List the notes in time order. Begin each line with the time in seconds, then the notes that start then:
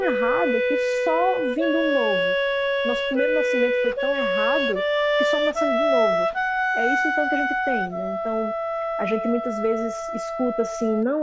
0.00 B4
1.59 C#5
3.15 B4
3.96 C#5
4.74 D5
5.54 E5
6.33 F#5
7.89 E5